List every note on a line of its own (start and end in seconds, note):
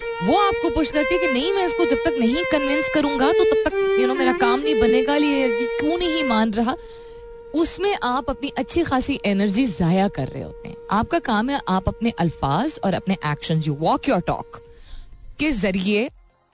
0.00 0.91 A#4
0.92 1.38 C5
1.39 2.31 A#4
2.31 3.00 C5
3.02 3.20 A#4
3.20 3.66 A4
3.70 4.15 G4
4.15 4.38 F4
4.38 4.61 G4
4.62 5.07 A4
5.07 5.99 A#4
6.01 6.46 C5
6.46 14.77 A#4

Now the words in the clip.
वो आपको पुश करती है कि नहीं मैं इसको जब तक नहीं कन्विंस करूँगा तो तब तक यू you नो know, मेरा काम नहीं बनेगा ये क्यों नहीं मान रहा? उसमें आप अपनी अच्छी खासी एनर्जी जाया कर रहे होते हैं। आपका काम है आप अपने अल्फाज और अपने action you walk your talk के ज़रिए